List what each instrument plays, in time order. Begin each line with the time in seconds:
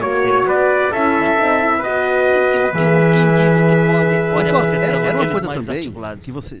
0.00 double bass A#3, horn F#4, trumpet C#5
0.45 double bass B3, trumpet B4 D5
0.91 double bass C#4, horn E4, trumpet A4 E5
1.38 double bass C4, horn D#4
1.59 horn E4
1.78 double bass B3, horn F#4, trumpet B4 D#5
2.73 double bass E3, horn G#4, trumpet E5